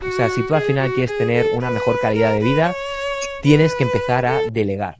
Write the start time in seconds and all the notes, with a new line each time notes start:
0.01 F#4
0.52 G#4
0.79 F#4
1.07 G#4
1.33 A4
1.60 B4
2.13 A#4
2.40 B4
2.63 C#5
3.44 B4
4.26 A4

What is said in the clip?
O sea, si tú al final quieres tener una mejor calidad de vida, tienes que empezar a delegar.